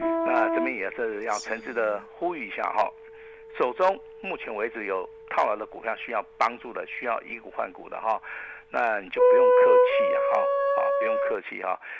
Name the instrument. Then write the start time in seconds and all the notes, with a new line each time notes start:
horn
0.00 E4
0.73 A4
9.16 B4
9.88 C#5